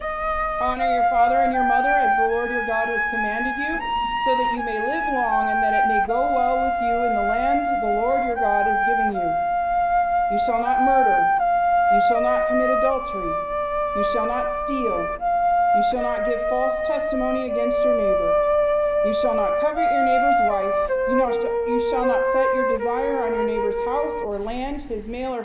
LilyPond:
\new Staff \with { instrumentName = "flute" } { \time 4/4 \tempo 4 = 79 dis''4 f''4 g''4 gis''4~ | gis''4 ais''4 gis''4 g''4 | f''2. g''4 | f''2 g''4 f''4 |
dis''4 d''2. | f''4 dis''2 d''4~ | d''2 f''4 d''8 c''8 | ais'4 c''4 ais'2 | }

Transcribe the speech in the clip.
Honor your father and your mother as the Lord your God has commanded you, so that you may live long and that it may go well with you in the land the Lord your God is giving you. You shall not murder. You shall not commit adultery. You shall not steal. You shall not give false testimony against your neighbor. You shall not covet your neighbor's wife. You, shall not set your desire on your neighbor's house or land, his male or